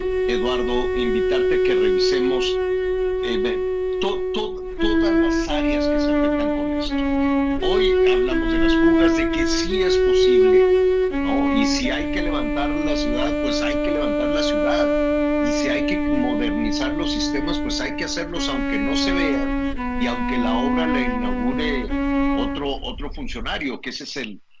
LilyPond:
\new Staff \with { instrumentName = "viola" } { \time 4/4 \tempo 4 = 85 fis'1~ | fis'2~ fis'8. e'4 d'16~ | d'4.~ d'16 cis'4 fis'4 e'16~ | e'4.~ e'16 fis'2 cis'16~ |
cis'8. d'2.~ d'16~ | d'1~ | d'2 cis'2 | b2. cis'4 | }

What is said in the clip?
Eduardo, invitarte a que revisemos eh, todas las áreas que se afectan con esto. Hoy hablamos de las fugas, de que sí es posible, ¿no? Y si hay que levantar la ciudad, pues hay que levantar la ciudad. Y si hay que modernizar los sistemas, pues hay que hacerlos aunque no se vean y aunque la obra la inaugure otro, otro funcionario, que ese es el